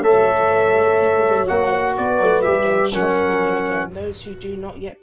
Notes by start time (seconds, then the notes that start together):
0.00 A3 A4 C#5 E5
1.46 A#3 F#4 F#5
1.97 B3 B4 D5
2.21 A3
2.41 G3 G4 E5
2.93 F#3 C#4 A#4 F#5